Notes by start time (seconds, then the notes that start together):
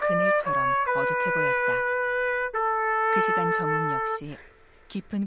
0.00 D5
0.45 C#5
0.86 B4
2.53 A4